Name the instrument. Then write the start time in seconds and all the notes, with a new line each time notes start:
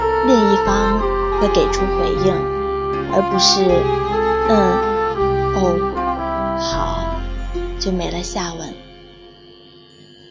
trombone
0.00 A4
0.99 G4
3.08 F4
3.58 G4
4.11 A4
5.14 G4
5.94 F4
6.17 E4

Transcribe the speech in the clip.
另一方会给出回应，而不是“嗯，哦，好”就没了下文。